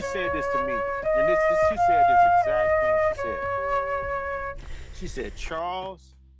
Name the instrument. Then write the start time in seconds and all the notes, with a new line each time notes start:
flute
0.00 C#5
1.03 D#5
1.76 F5
2.43 D#5
3.16 C#5